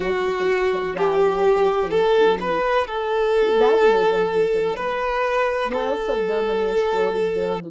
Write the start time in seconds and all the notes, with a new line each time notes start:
0.00 F#4
0.97 G4
1.90 A4
2.40 B4
2.87 A4
4.76 B4
5.73 A4